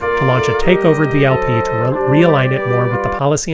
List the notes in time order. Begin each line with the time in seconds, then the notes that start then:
0.00 A#3 F4 A#4 D5
0.34 A3
0.61 G3 G4 D#5
1.28 F#3 A4 C5
1.92 G3 D4 D5
2.27 G4
2.56 B4
2.90 F4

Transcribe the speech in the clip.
to launch a takeover of the LP to re realign it more with the policy